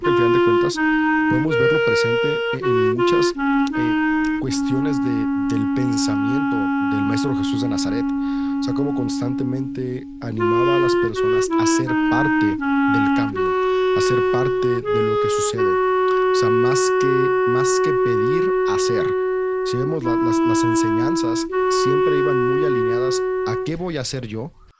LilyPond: \new Staff \with { instrumentName = "clarinet" } { \time 4/4 \tempo 4 = 81 f'4 dis'4 ais'4. fis'8 | f'8 cis'8 dis'4 cis'2~ | cis'1~ | cis'2 f'4 fis'8 e'8 |
dis'4 cis'4 fis'2 | gis'4 fis'2.~ | fis'2. e'4~ | e'4 fis'2. | }